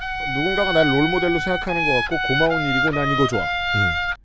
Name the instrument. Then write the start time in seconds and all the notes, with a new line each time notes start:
oboe
0.00 F#5
1.68 G#5
2.10 F#5
2.49 F5
2.92 D#5
3.32 F5